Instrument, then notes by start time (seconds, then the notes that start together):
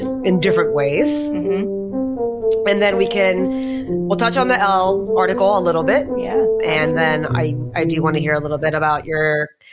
tuba
0.00 C4
0.22 B3
0.43 A3
0.96 D4
1.43 G3
1.92 C4
2.16 A#3
2.40 A3
2.90 A#3
3.36 C4
3.87 F3
4.36 F#3
4.86 G3
5.06 A3
5.31 B3
5.80 C4
6.08 B3
6.30 A3
6.79 B3
7.29 B2
7.78 E3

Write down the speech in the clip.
in different ways. hmm And then we can, we'll touch on the Elle article a little bit. Yeah. And absolutely. then I, I do want to hear a little bit about your